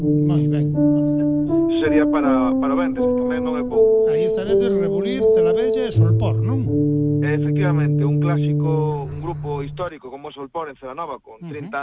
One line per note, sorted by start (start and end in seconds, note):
0.00 0.74 D3
0.74 1.48 D4
1.48 1.85 E4
1.85 2.22 D4
2.22 2.96 C4
2.97 3.71 B3
3.71 4.45 A3
4.47 5.18 G3
5.18 5.92 A3
5.94 6.65 A2
6.65 8.88 D3